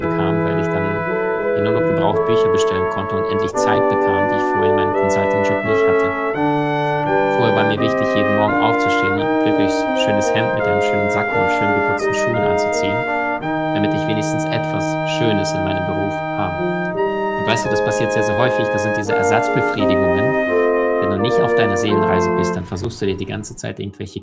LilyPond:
<<
  \new Staff \with { instrumentName = "trumpet" } { \time 4/4 \tempo 4 = 85 b'2. cis''4~ | cis''4 d''2 e''4~ | e''4 fis''4 g''4 dis''4 | f''4 g''2 f''4~ |
f''4 dis''8 f''4. g''4~ | g''1 | ais''4 gis''2 f''4 | dis''2 d''4 c''4 | }
  \new Staff \with { instrumentName = "horn" } { \time 4/4 gis'4. a'8 b'4 a'4~ | a'4 g'4 fis'4 b'4 | a'2 b'4 c''4 | ais'2 c''2 |
ais'1~ | ais'1~ | ais'4 c''2 ais'8 gis'8 | g'4 f'2. | }
  \new Staff \with { instrumentName = "trombone" } { \time 4/4 e'1~ | e'4 d'2. | cis'4 d'2 g'4 | f'4 dis'2. |
d'4 dis'4. d'8 dis'4~ | dis'1~ | dis'2. d'4 | dis'4 c'4 ais4 a4 | }
  \new Staff \with { instrumentName = "tuba" } { \time 4/4 e4. fis8 gis8 e8 a4~ | a4 b4. a8 g4 | a4 d4 g4 c'4 | d'4 dis'8 d'8 c'8 ais8 gis4 |
ais8 gis8 g8 gis8 ais4 dis4~ | dis2.~ dis8 f8 | g4 gis2 ais4 | c'4 a4 ais4 f4 | }
>>